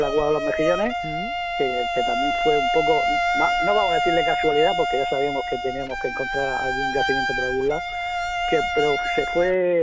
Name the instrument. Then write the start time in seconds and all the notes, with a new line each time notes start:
violin
0.00 D#5
0.89 F5
5.90 G5
7.69 F5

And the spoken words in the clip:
la Cueva de los Mejillones, ¿Mm? que, que también fue un poco, no vamos a decirle casualidad, porque ya sabíamos que teníamos que encontrar algún yacimiento por algún lado, que pero se fue